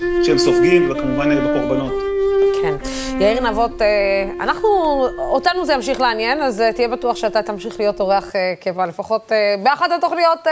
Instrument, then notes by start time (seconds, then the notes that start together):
viola
0.00 F4
0.92 D4
1.86 G4
2.80 C4
3.69 F4